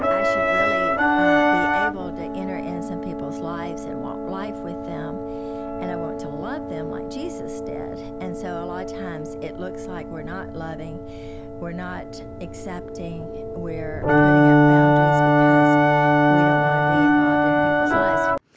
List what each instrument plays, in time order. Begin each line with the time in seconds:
0.00 tuba C#4, trombone E4, horn A4, trumpet E5
0.96 trombone D4, tuba D4, trumpet F#5
1.91 tuba A3, trombone C#4, trumpet E5
14.03 tuba D3, trombone D4, trumpet F#5
16.94 tuba D4
17.90 tuba C#4, trombone E4